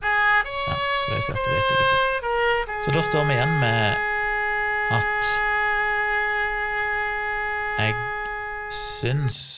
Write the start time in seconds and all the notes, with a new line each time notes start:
0.02 G#4
0.44 C#5
1.34 C5
2.22 A#4
2.67 G#4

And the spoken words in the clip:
Ja, hva de svarte, vet jeg ikke på. Så da står vi igjen med at jeg syns